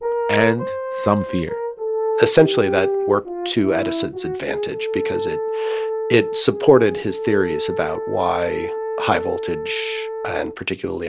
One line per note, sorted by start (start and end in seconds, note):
0.01 0.57 A#4
0.57 1.46 C5
1.47 1.76 A#4
1.77 2.35 A4
2.35 3.24 G4
3.25 3.54 F4
3.55 4.12 E4
4.12 4.41 F#4
4.42 4.70 G#4
4.70 6.47 A4
6.47 7.06 G#4
7.06 10.59 A4